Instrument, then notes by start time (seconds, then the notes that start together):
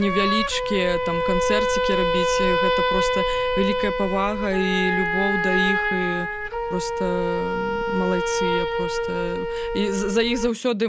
oboe
0.00 C#5
0.50 B4
4.50 G#4
6.51 A#4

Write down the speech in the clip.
невялічкі там канцэрцікі рабіць. Гэта просто вялікая павага і любоў да іх і просто малайцы я просто і за іх заўсёды